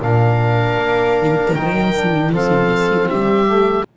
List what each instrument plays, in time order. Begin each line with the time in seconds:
0.00 double bass A#2, trombone D4, viola A#4, oboe F5
0.77 double bass A#3
1.54 double bass D#3, trombone D#4, oboe G5
1.95 trombone D4
2.32 double bass F3, trombone C4, viola A4, oboe F5
3.08 double bass G3, viola G4, oboe E5
3.46 trombone A3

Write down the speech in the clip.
Enterré a ese niño sin decirle